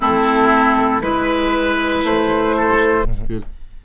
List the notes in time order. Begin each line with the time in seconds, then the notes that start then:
0.00 A3 C4 E4 A4
1.01 G#3 E4 B4
2.03 A3 C5
2.57 A4